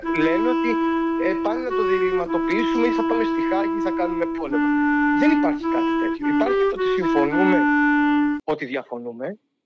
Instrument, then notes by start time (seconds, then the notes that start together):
clarinet
0.03 E4
1.67 F#4
2.25 E4
4.48 D4
5.59 E4
6.19 D4
6.45 G4
6.74 F#4
6.99 E4
7.28 D4